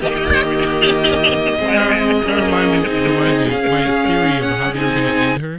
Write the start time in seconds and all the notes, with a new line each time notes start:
0.00 D#3 A#3 G4 D#5
1.59 G#3 C4 G#4
2.23 A#3 C#4
2.82 C4 D#4
3.49 C#4 F5
4.41 F#5
4.74 C4 D#4 G#5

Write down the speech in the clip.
Look at the rabbit! Sleight of. That remind me, reminds me my theory of how they were gonna end her.